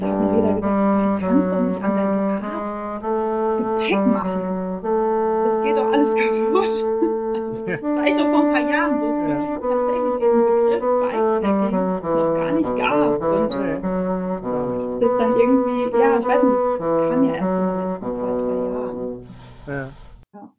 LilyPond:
\new Staff \with { instrumentName = "bassoon" } { \time 4/4 \tempo 4 = 100 g,4 g4 fis4 g4 | gis4 a4. g8 fis4 | a1~ | a4 d'2. |
b4 ais4 b8 a8 g8 fis8 | e4 b,8 d8 e8 cis8 fis4 | b,4 b4. ais8 b4 | e4 fis4 b,2 | }